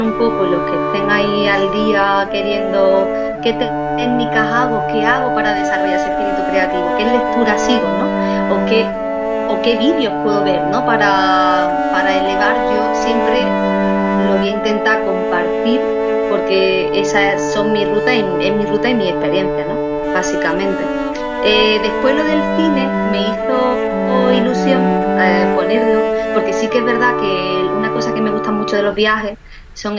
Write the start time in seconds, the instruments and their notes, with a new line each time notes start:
0.00 cello D3, horn D4, violin F#4, flute D5
2.24 cello A3, horn C#4, violin A4, flute E5
3.33 cello D3, horn D4, flute F#5
5.56 cello D4
6.14 cello C#4
6.69 cello B3, violin B4
7.26 cello A3
7.81 cello G3, flute E5
8.91 cello A3, horn C#4, violin A4
10.02 cello D3, horn D4, flute F#5
11.16 cello D4
11.70 cello C#4
12.24 cello B3, violin B4
12.83 cello A3
13.38 cello G3, flute E5
14.47 cello A3, horn C#4, violin A4
16.70 cello D3, horn D4, flute F#5
20.04 cello D4
20.57 cello C#4
21.15 cello B3, violin B4
21.69 cello A3
22.27 cello G3, flute E5
23.36 cello A3, horn C#4, violin A4
23.91 cello G3
24.46 cello F#3, horn D4, flute F#5
25.03 cello G3
25.57 cello A3, flute E5
26.15 horn C#4
26.69 cello D3, horn F#4, flute D5